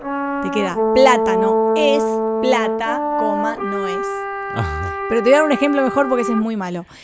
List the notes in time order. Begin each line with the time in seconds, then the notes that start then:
0.00 C#4
0.71 A3
2.84 D4
3.56 G4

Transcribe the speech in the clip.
te queda plátano es, plata, coma, no es. Ajá. Pero te voy a dar un ejemplo mejor porque ese es muy malo.